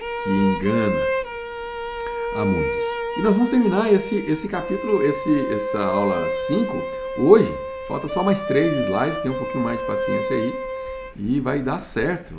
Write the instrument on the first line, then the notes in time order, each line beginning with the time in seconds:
violin
0.00 A#4
0.64 C5
1.24 A#4
4.52 C5
8.07 D5
9.28 C5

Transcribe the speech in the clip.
que engana a muitos. E nós vamos terminar esse, esse capítulo, esse, essa aula 5 hoje. Falta só mais três slides, tem um pouquinho mais de paciência aí. E vai dar certo.